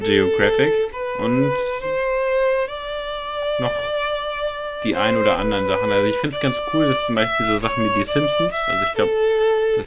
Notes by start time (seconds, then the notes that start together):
0.00 A4
0.92 B4
1.80 C5
2.67 D5
4.93 C5
5.36 B4
6.31 D5
7.15 E5
7.61 C#5
8.06 D5
8.51 E5
8.94 A4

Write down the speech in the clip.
Geographic und noch die ein oder anderen Sachen. Also ich finde es ganz cool, dass zum Beispiel so Sachen wie die Simpsons, also ich glaube, das